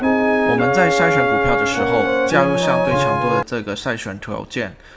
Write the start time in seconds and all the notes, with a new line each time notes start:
0.00 C4 D#4 G#4 G#5
0.56 C#4 F5
1.73 A#3 A#4 F#5
2.03 C5
2.30 F3 C#5 G#5
2.59 D#4
2.89 C#3 F4
3.19 B4